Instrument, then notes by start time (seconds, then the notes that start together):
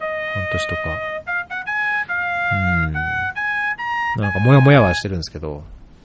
trumpet
0.00 D#5
1.26 F5
1.49 F#5
1.65 G#5
2.08 F5
2.93 F#5
3.34 G#5
3.77 A#5
4.21 G#5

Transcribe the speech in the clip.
半年とか、うん、なんかもやもやはしてるんですけど、